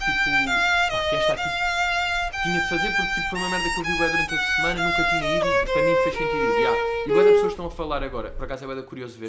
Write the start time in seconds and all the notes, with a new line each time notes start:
0.00 G5
0.46 F5
0.89 D#5
1.37 F5
2.32 G5
3.34 A#5
3.84 G#5
4.28 F#5
4.77 F5
5.21 D#5
5.42 C#5
5.66 C5
6.14 A#4
7.07 G#4